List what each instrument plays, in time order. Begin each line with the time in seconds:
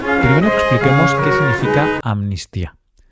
0.00 double bass C#4, cello F4, saxophone G#4
0.06 trumpet F5
0.21 cello F#4, saxophone A#4
0.41 double bass G#3, cello G#4, saxophone C5, trumpet D#5
0.80 double bass C#3, saxophone C#5, trumpet F5
1.17 double bass F#3, cello F#4, trumpet A#4
1.42 cello F4
1.61 double bass G#3, cello D#4, saxophone G#4, trumpet B4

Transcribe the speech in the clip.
primero expliquemos qué significa amnistía.